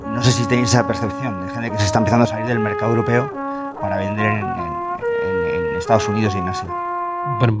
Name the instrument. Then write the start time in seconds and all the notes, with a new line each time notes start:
trombone
0.00 C#4
1.68 D#4
2.52 G#4
3.32 C#4
3.78 D#4
4.17 F4
4.40 F#4
4.58 F4
5.00 A#4
5.84 G#4
6.24 F#4
6.66 F4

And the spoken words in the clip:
no sé si tenéis esa percepción de gente que se está empezando a salir del mercado europeo para vender en, en- en- en Estados Unidos y en Asia. Bueno,